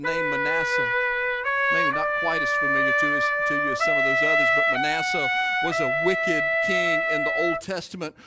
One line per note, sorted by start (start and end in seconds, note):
0.03 1.44 B4
1.44 1.91 C#5
1.92 3.79 D5
3.79 4.74 E5
4.74 5.69 F#5
5.70 7.61 E5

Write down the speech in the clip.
name Manasseh. Maybe not quite as familiar to, as, to you as some of those others, but Manasseh was a wicked king in the Old Testament